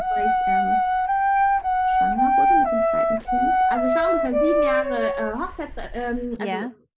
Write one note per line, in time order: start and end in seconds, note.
0.00 1.07 F#5
1.07 1.60 G5
1.61 2.15 F#5
2.16 2.65 G5
2.65 3.18 E5
3.25 3.75 F#5
3.75 4.28 E5
4.31 4.83 D5
4.83 5.36 C#5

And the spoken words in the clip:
bevor ich ähm, schwanger wurde mit dem zweiten Kind. Also ich war ungefähr sieben Jahre äh, Hochzeits, ähm, also yeah.